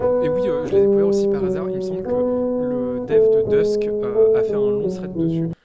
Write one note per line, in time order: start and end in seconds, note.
0.00 0.68 B3
0.70 1.39 G3
1.39 2.05 F#3
2.05 3.08 B3
3.09 3.44 A3
3.45 4.13 G#3
4.13 4.48 A3
4.48 4.82 G#3
4.82 5.15 F#3
5.15 5.50 E3